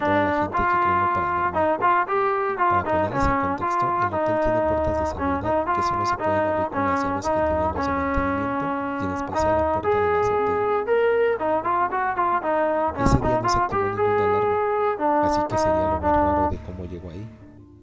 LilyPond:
\new Staff \with { instrumentName = "trombone" } { \time 4/4 \tempo 4 = 116 d'4 f'2 dis'8 f'8 | g'4 f'8 dis'8 cis'4 f'4 | dis'2 cis'8 dis'8 f'4 | dis'4 cis'4 dis'4 cis'4~ |
cis'2 dis'4 gis'4~ | gis'4 ais'4 dis'8 f'8 fis'8 f'8 | dis'4 cis'8 dis'8 f'8 g'8 gis'4~ | gis'4 d'4 dis'4 d'4 | }